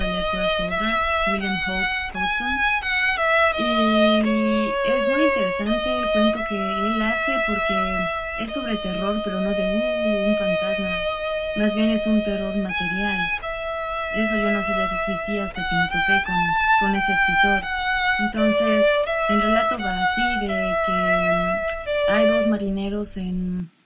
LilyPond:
\new Staff \with { instrumentName = "violin" } { \time 4/4 \tempo 4 = 85 dis''4 e''4 fis''4 gis''4 | fis''8 e''8 dis''4 cis''2 | dis''4 e''2. | dis''1~ |
dis''2 gis''4 e''4~ | e''2 fis''8 g''8 a''4 | g''4 fis''4 d''4 e''4 | fis''4 e''2 d''4 | }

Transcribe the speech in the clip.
de leer toda su obra, William Hope Hodgson. Y es muy interesante el cuento que él hace porque es sobre terror, pero no de uh, un fantasma. Más bien es un terror material. Eso yo no sabía que existía hasta que me topé con, con este escritor. Entonces, el relato va así de que mm, hay dos marineros en,